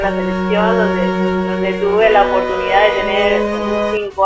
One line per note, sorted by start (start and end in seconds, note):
0.00 1.99 F#3
0.00 2.98 F#4
0.00 1.99 A#4
0.00 2.01 C#5
1.99 2.48 B3
1.99 3.49 B4
1.99 3.97 D#5
2.48 2.98 A#3
2.98 3.97 G#3
2.98 3.48 G#4
3.49 3.97 B4
3.49 3.97 D#5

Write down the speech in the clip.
la selección, donde donde tuve la oportunidad de tener unos cinco